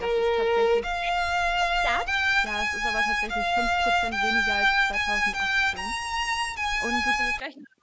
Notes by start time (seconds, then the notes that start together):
0.00 A#4
0.83 F5
2.06 G5
2.46 G#5
3.29 F5
4.11 G5
4.93 G#5
5.33 G5
5.76 A#5
6.56 G#5